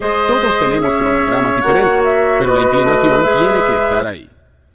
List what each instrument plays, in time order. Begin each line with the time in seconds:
0.00 bassoon G#3, clarinet G#4, oboe C5, flute D#5
0.79 bassoon C#4, oboe C#5, flute E5
1.61 bassoon A#3, clarinet F#4, flute F#5
2.04 flute E5
2.42 bassoon B3, oboe B4, flute D#5
2.83 bassoon A3
3.22 bassoon G#3, clarinet G#4, flute E5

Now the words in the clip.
Todos tenemos cronogramas diferentes, pero la inclinación tiene que estar ahí.